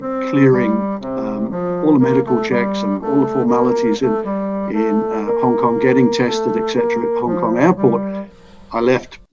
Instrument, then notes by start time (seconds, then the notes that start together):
bassoon
0.00 C4
0.51 G3
0.99 C3
1.50 F3
1.99 A#3
2.25 A3
2.49 G3
3.01 A3
3.47 A#3
4.01 A3
4.23 G3
4.72 A3
5.25 A#3
6.24 A3
6.74 A#3
7.26 F3
7.75 G3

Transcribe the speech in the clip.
clearing um, all the medical checks and all the formalities in, in uh, Hong Kong, getting tested, etc. at Hong Kong airport, I left